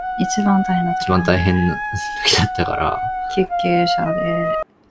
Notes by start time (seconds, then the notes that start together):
0.00 F#5
1.14 G#5
2.31 F#5
3.49 F5
4.05 D#5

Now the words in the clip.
一番大変な時一番大変な時だったから、救急車で